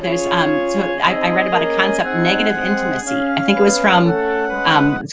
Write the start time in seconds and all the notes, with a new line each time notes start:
0.00 C#3 F4 G#4 C#5
1.00 C4 D#4 D#5
1.50 A#3 C#4
2.02 C4 D#4 F#5
2.52 G#3 C4
3.00 C#4 F5
3.53 B3
4.03 A3 A4 F#5
4.48 G#3 B4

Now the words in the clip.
there's um. So I, I read about a concept, negative intimacy. I think it was from um. It's